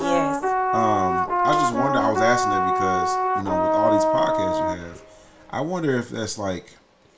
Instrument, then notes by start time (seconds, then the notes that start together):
trombone
0.00 C#4
0.42 F#4
1.29 F4
1.72 C#4
2.14 F#4
3.48 D#4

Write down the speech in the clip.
Yes. Um, I just wonder. I was asking that because you know, with all these podcasts you have, I wonder if that's like